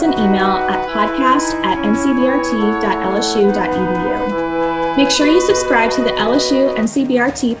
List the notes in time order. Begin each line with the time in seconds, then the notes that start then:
0.00 D#4 F#4 B4 F#5
0.86 E4 G#5
1.30 D#4
1.73 C#4 C#5
2.16 B3
2.57 A3 F#5
3.42 B3 D#4 B4
4.29 E3 E4 G#5
5.13 B3 F#4 D#5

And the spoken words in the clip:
an email at podcast at ncbrt.lsu.edu. Make sure you subscribe to the LSU NCBRT